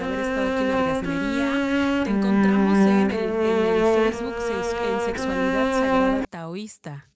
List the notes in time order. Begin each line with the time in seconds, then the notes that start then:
0.00 C4
1.04 C#4
2.06 G3
3.10 A3
4.11 A#3
5.17 C4